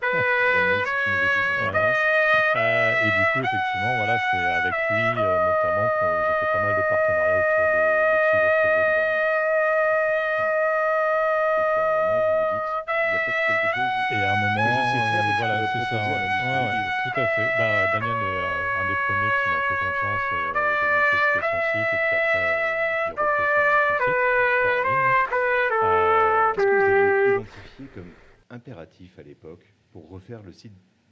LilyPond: \new Staff \with { instrumentName = "trumpet" } { \time 4/4 \tempo 4 = 70 b'4 cis''4 dis''4 e''4 | fis''4. e''8 dis''2~ | dis''1~ | dis''2. e''4 |
fis''4 gis''4 fis''2 | e''4 cis''2. | d''4 e''2 d''4 | b'4 c''8 b'8 a'4 g'4 | }